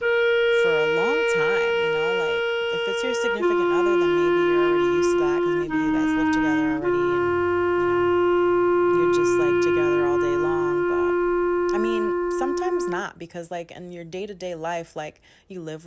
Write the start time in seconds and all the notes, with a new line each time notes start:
0.01 A#4
3.39 F4
5.66 D#4
6.80 F4